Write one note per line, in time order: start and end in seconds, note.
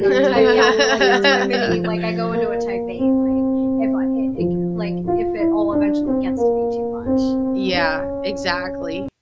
0.00 0.34 G3
0.34 0.98 A3
0.98 1.65 G3
1.67 2.32 F3
2.32 2.98 A#3
2.98 4.33 C4
4.38 5.05 F3
5.07 5.37 F4
5.37 5.71 E4
5.72 6.06 D4
6.06 6.37 C4
6.37 7.04 A#3
7.05 7.73 C4
7.73 9.08 C#4